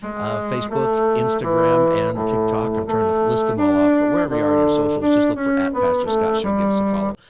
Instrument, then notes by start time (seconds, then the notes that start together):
bassoon
0.02 G#3
0.70 A3
1.42 E3
2.14 A2
2.86 A3
3.56 D4
4.29 D3
5.00 D4
5.35 C#4
5.73 B3
6.05 A3
6.42 G3